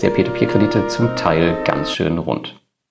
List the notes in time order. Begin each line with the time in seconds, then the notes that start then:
0.00 A#3 F4 A#4 D5
0.96 C4 D#4 D#5
1.45 A4